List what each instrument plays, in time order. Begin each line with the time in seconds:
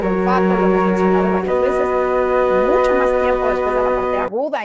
0.00 cello F#3, horn F#4, flute A#4 C#5
1.45 cello B3, flute B4 D#5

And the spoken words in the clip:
el olfato, lo hemos mencionado varias veces, mucho más tiempo después de la parte aguda.